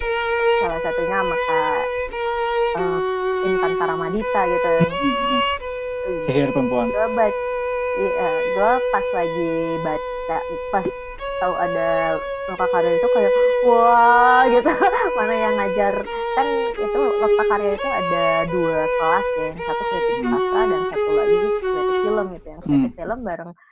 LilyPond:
\new Staff \with { instrumentName = "violin" } { \time 4/4 \tempo 4 = 86 ais'4 b'2 ais'4 | fis'2 b'4 cis''4 | b'1~ | b'1 |
cis''2 b'2 | ais'4 b'2 ais'4 | gis'4. cis''4 b'4. | ais'4 fis'4 gis'4 fis'4 | }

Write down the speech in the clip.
salah satunya maka uh, Intan Karamadita gitu. Hmm, hmm, Sihir perempuan. Iya, gue pas lagi baca, pas tahu ada loka karya itu kayak wah gitu. Mana yang ngajar. Kan itu loka karya itu ada dua kelas ya yang satu kritik hmm. sastra dan satu lagi kritik film gitu. Yang kritik hmm. film bareng